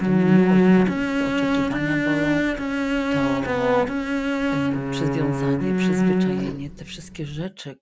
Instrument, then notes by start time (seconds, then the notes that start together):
cello
0.00 F#3
0.88 C#4
1.71 D4
2.58 C#4
3.45 B3
3.87 C#4
4.75 C#3
5.59 F#3